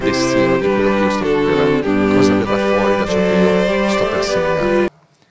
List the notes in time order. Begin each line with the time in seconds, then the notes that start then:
0.00 C3 E4 G4 C5
0.60 G3 D4 B4
1.20 D3 F#4 A4
1.51 C4
1.82 G2 B3 D4 G4
2.44 G3 G4 B4 D5
3.05 F#3 A4 C5
3.66 G3 G4
3.98 A3
4.27 B3 B4
4.59 G3 F4